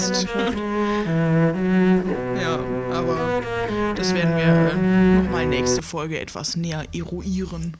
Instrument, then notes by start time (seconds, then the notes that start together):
cello
0.00 B3
0.25 A#3
0.53 G#3
1.05 E3
1.54 F#3
2.14 B2
3.16 B3
3.43 A#3
3.68 G#3
3.97 F#3
4.20 E3
4.72 F#3
5.26 B2